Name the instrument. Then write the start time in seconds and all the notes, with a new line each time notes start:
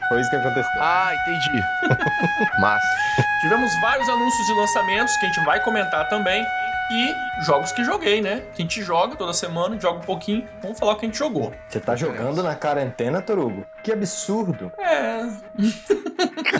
trumpet
0.00 F#5
2.00 G#5
2.51 F#5
2.96 G#5
3.99 A#5
4.97 G#5
5.48 F#5
7.97 D#5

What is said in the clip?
Foi isso que aconteceu. Ah, entendi. Mas. Tivemos vários anúncios e lançamentos que a gente vai comentar também. E jogos que joguei, né? Que a gente joga toda semana, joga um pouquinho. Vamos falar o que a gente jogou. Você tá jogando na quarentena, Torugo? Que absurdo. É.